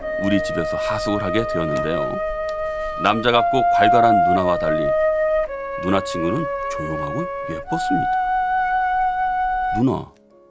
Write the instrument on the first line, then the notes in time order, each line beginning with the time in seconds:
flute
0.00 D#5
3.30 F5
4.37 D#5
5.47 C#5
7.64 F#5